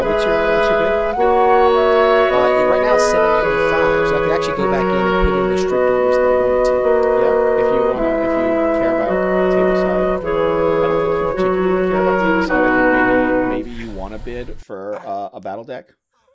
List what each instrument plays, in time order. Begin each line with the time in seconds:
0.00 bassoon G#3, clarinet G#4, oboe B4, flute E5
1.12 bassoon A#3, clarinet F#4, flute F#5
1.19 oboe C#5
1.74 flute E5
2.27 bassoon B3, flute D#5
2.86 clarinet G#4, oboe B4
3.13 clarinet A4
3.42 bassoon E3, clarinet G#4, flute C#5
4.56 bassoon F#3, clarinet F#4, oboe A#4
5.67 bassoon B3, oboe B4, flute D#5
6.82 bassoon A#3
7.94 bassoon G#3, clarinet E4, flute E5
9.05 bassoon F#3, clarinet F#4, flute D#5
10.21 bassoon E3, clarinet G#4, flute C#5
11.33 bassoon F#3, clarinet F#4
11.93 oboe A#4
12.19 clarinet E4
12.46 bassoon B2, clarinet D#4, oboe F#4, flute B4